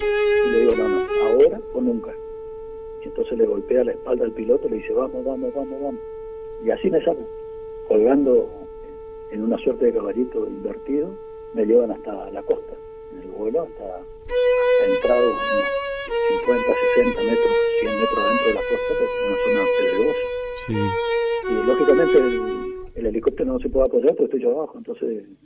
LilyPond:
\new Staff \with { instrumentName = "violin" } { \time 4/4 \tempo 4 = 84 gis'4 fis'8 gis'8 a'2~ | a'1~ | a'1~ | a'1~ |
a'1 | b'4 cis''4. ais'8 b'4 | ais'4 cis''4 b'2~ | b'4 ais'4 fis'2 | }